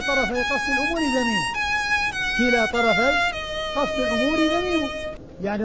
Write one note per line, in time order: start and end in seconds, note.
0.00 0.30 F#5
0.34 0.95 G#5
0.95 1.54 A#5
1.54 2.11 G#5
2.11 2.72 F#5
2.74 3.32 F5
3.32 5.14 D#5